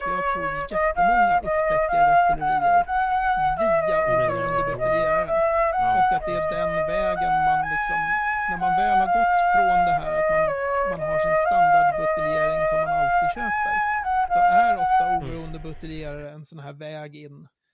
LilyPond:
\new Staff \with { instrumentName = "flute" } { \time 4/4 \tempo 4 = 126 cis''4. dis''8 f''4 dis''4 | f''4 fis''8 f''8 fis''4. e''8 | dis''4 cis''4 dis''4 e''4 | fis''4 dis''2 fis''4 |
gis''2 fis''4 f''4~ | f''4 dis''4 cis''4 dis''4 | f''4 dis''2 f''4 | gis''4. fis''8 f''4 fis''4 | }